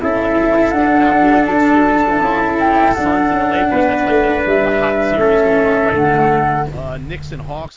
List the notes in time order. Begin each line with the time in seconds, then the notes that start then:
0.00 C#4 E4 A4 E5
0.70 D4 F#5
1.46 A5
2.20 C#4 E4
2.59 G5
2.94 D4 F#5
3.31 C#4
3.70 B3 B4
4.07 A3
4.45 G3 E5
5.16 A3 C#4 A4
5.92 D3 A3 F#5